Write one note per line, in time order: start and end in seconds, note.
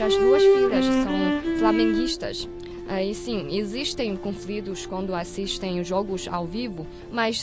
0.00 0.70 G4
0.70 1.06 C4
1.07 1.43 D4
1.43 2.14 E4
2.14 7.11 F4